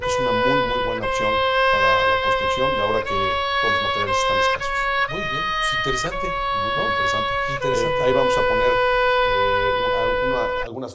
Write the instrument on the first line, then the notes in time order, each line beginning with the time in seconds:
oboe
0.01 B4
1.01 C5
3.05 C#5
4.06 C5
4.59 C#5
5.08 D#5
6.10 C#5
7.60 B4